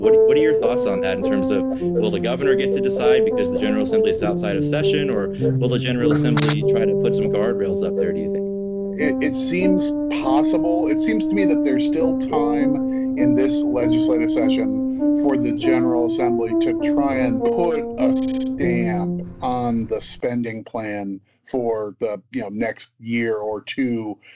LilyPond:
\new Staff \with { instrumentName = "tuba" } { \time 4/4 \tempo 4 = 100 a4 b4 c'4 f4 | g4 a8 b8 c'8 a8 f8 d8 | g4 c4 d4 g4~ | g2. c'4 |
d'4 dis'2 d'4 | c'8 ais8 c'4 d'4 dis'4 | c'4 d'4 e'4 f'8 e'8 | d'8 c'8 ais4 c'4 f4 | }